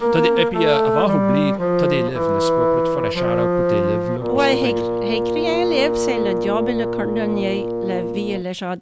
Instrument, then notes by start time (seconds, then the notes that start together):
bassoon
0.00 A#3
0.53 A3
1.06 G3
1.57 F3
2.13 E3
3.13 F3
4.19 A#2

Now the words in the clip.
T'as des- et puis, euh, avant, oublie, t'as des livres, n'est-ce pas? Pourrais-tu faire un shout-out pour tes livres, là? Ouais, j'ai écrit un livre, c'est Le diable et le cordonnier, la vie et légende